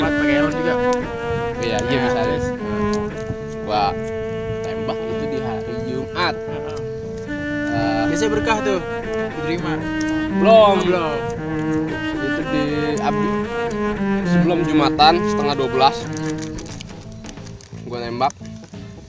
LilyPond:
\new Staff \with { instrumentName = "cello" } { \time 4/4 \tempo 4 = 116 d'4 b4 ais4 b4~ | b4 gis4 a2~ | a1~ | a2 d'2~ |
d'8 c'8 ais8 a8 ais8 dis8 dis'4 | g8 gis8 ais4 dis4 dis'8 d'8 | c'8 ais8 gis4 ais8 gis8 g8 f8 | dis4 gis4 ais4 dis4 | }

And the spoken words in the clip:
pesawat, pakai helm juga. Iya iya Ya, bisa terus? Nah, gua tembak itu di hari Jumat. Heeh. Eh, biasanya berkah tuh? Diterima? Belum. Oh, belum. Itu di abi, sebelum jumatan setengah 12 gue nembak.